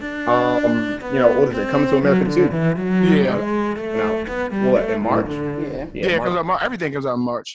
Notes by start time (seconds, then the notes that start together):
0.00 D4
1.01 B3
1.52 C4
2.02 F#3
2.26 D3
2.51 E3
2.76 F#3
3.29 G#3
3.76 A3
4.27 B3
4.50 G3
4.79 A3
5.01 A2
5.24 D3